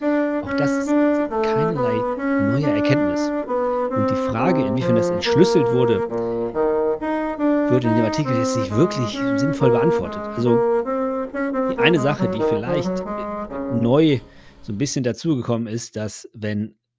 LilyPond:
\new Staff \with { instrumentName = "bassoon" } { \time 4/4 \tempo 4 = 138 d'4 cis'4 d'4 a4 | b4 cis'4 d'2 | b4 c'4 c4 f4 | ais2 ais,4 dis4 |
dis'4 d'4 dis'4 c'4 | gis4 cis'4 ais4 gis4 | ais4 c'4 cis'8 c'8 ais8 gis8 | fis8 dis8 f8 fis8 gis4 cis4 | }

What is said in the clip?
Auch das ist keinerlei neue Erkenntnis. Und die Frage, inwiefern das entschlüsselt wurde, wird in dem Artikel jetzt nicht wirklich sinnvoll beantwortet. Also die eine Sache, die vielleicht äh, neu so ein bisschen dazugekommen ist, dass wenn